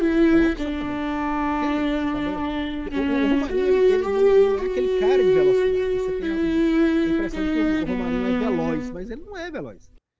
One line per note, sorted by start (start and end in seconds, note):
0.00 0.55 E4
0.57 2.91 D4
2.91 3.46 C#4
3.49 4.02 F#4
4.02 4.57 G4
4.57 6.22 F#4
6.22 7.32 E4
7.32 7.86 D#4
7.86 8.96 B3